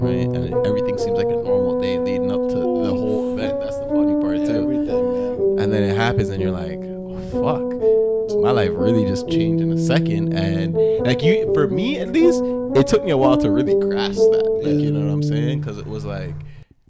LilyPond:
\new Staff \with { instrumentName = "tuba" } { \time 4/4 \tempo 4 = 123 b,4 b4 ais4 b4~ | b2. cis'4 | d'2 b4 g4~ | g4 fis2 b4 |
a4 gis4 b4 e4~ | e2 a8 b8 a8 g8 | fis4 b4 cis'4 d'4 | g4 a4 d2 | }